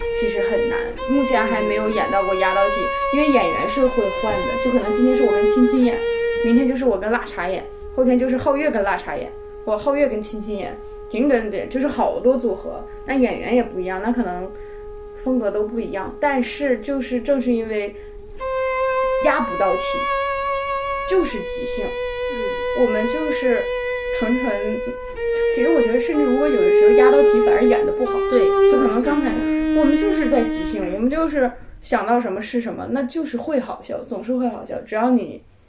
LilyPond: \new Staff \with { instrumentName = "viola" } { \time 4/4 \tempo 4 = 62 ais'4 c''4 cis''2 | c''4 gis'4 ais'4 gis'4~ | gis'1~ | gis'1~ |
gis'2. c''4 | cis''2 b'2~ | b'2 ais'4 gis'4~ | gis'4 g'4 dis'2 | }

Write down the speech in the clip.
其实很难，目前还没有演到过压到题，因为演员是会换的，就可能今天是我跟青青演，明天就是我跟辣茶演，后天就是皓月跟辣茶演，或皓月跟青青演，停跟别就是好多组合，那演员也不一样，那可能风格都不一样，但是就是正是因为压不到题，就是即兴，嗯，我们就是纯纯。其实我觉得，甚至如果有的时候压到题，反而演的不好。对，就可能刚才我们就是在即兴，我们就是想到什么是什么，那就是会好笑，总是会好笑，只要你